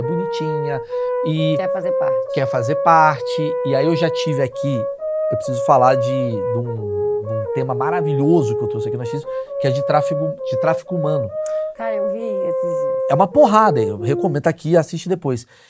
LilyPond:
\new Staff \with { instrumentName = "horn" } { \time 4/4 \tempo 4 = 133 ais'2 b'4 cis''4 | c''4 cis''2 b'4~ | b'2 cis''4 dis''4 | cis''2 b'8. ais'16 gis'4 |
cis''8 ais'8 gis'2. | ais'8 c''8 cis''2 c''4 | cis''4 dis''4 cis''4 c''4~ | c''4. ais'8 a'4 f'4 | }